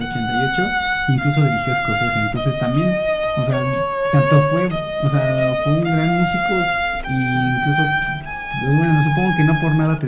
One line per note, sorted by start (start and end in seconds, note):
0.00 1.17 F#5
1.17 2.34 F5
2.35 3.52 D#5
3.52 4.70 C#5
4.70 5.84 D#5
5.84 7.02 F5
7.03 8.21 G5
8.25 9.99 G#5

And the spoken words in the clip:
88, incluso dirigió Scorsese, entonces también, o sea, tanto fue, o sea, fue un gran músico y incluso, bueno, supongo que no por nada te